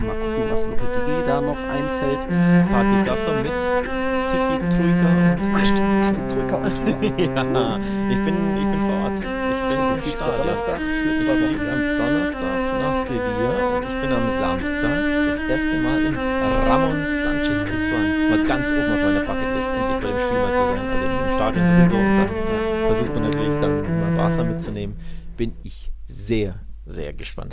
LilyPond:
\new Staff \with { instrumentName = "cello" } { \time 4/4 \tempo 4 = 78 a4 b4 c'4 f8 g8 | a8 b8 c'4 f4 g4 | c2 g2 | c'4 ais4 dis'4 d'4 |
c'4 b4 c'4 d'4 | dis'4 c'4 d'4 dis'4 | d'4 c'4 b4 c'4 | f8 g8 a4 d4 e4 | }